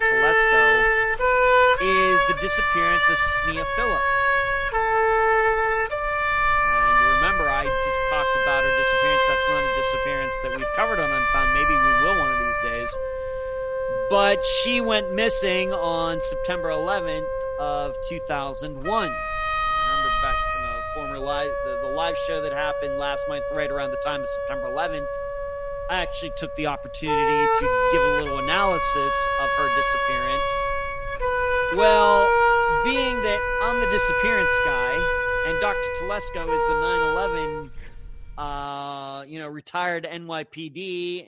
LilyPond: \new Staff \with { instrumentName = "oboe" } { \time 4/4 \tempo 4 = 51 a'4 b'8 cis''8 d''4 cis''4 | a'4 d''4. c''4.~ | c''4 d''2 c''4~ | c''1 |
dis''2 cis''2~ | cis''2. a'8 b'8 | cis''2~ cis''8 b'8 ais'4 | b'2. ais'4 | }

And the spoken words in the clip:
Telesco is the disappearance of Sneha Philip. And you remember, I just talked about her disappearance. That's not a disappearance that we've covered on Unfound. Maybe we will one of these days. But she went missing on September 11th of 2001. You remember back in a former live the, the live show that happened last month, right around the time of September 11th. I actually took the opportunity to give a little analysis of her disappearance. Well, being that I'm the disappearance guy, and Dr. Telesco is the 9/11 uh, you know, retired NYPD.